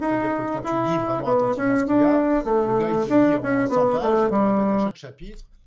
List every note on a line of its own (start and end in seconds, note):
0.00 0.62 D#4
0.63 1.24 E4
1.24 1.55 B3
1.56 1.86 C#4
1.86 2.44 D4
2.44 3.06 A3
3.09 3.40 D4
3.42 3.69 C#4
3.69 4.00 B3
4.01 4.30 A3
4.30 4.91 G3